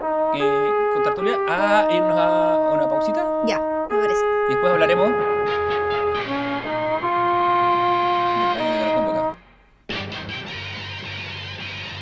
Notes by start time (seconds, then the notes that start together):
0.00 D#4
0.39 G#4
1.17 G4
1.56 D#4
3.90 G#4
6.24 C#4
6.63 D#4
7.01 F4
8.57 D#4